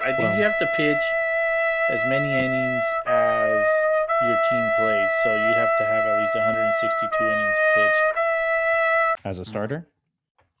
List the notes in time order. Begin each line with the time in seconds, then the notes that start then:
0.00 E5
3.06 D#5
4.07 E5
7.11 D#5
8.15 E5